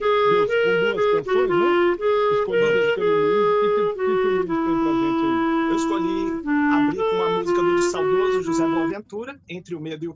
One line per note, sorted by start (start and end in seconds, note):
0.00 0.47 G#4
0.47 0.95 A#4
0.95 1.20 G#4
1.25 1.47 F#4
1.47 1.97 F4
1.97 2.47 G#4
2.49 2.98 A#4
2.98 3.95 G#4
3.95 4.44 F#4
4.46 6.43 E4
6.43 6.92 D4
6.95 7.44 A4
7.44 7.92 F4
7.92 8.42 F#4
8.42 8.92 E4